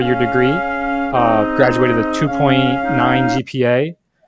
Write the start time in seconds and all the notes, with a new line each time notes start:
0.00 C#4 G#4 F5
1.12 C4 D#4 D#5
2.26 C#4 F5
2.83 D#4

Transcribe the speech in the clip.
year degree. Uh, graduated with a 2.9 GPA.